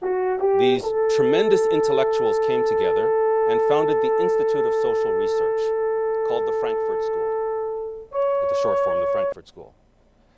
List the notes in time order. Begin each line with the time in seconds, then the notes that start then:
0.02 F#4
0.39 G4
0.83 A4
8.11 C#5